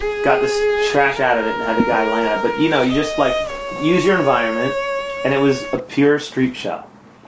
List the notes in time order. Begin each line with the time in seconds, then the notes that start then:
0.00 G#4
1.15 A#4
2.89 D#5
3.47 C#5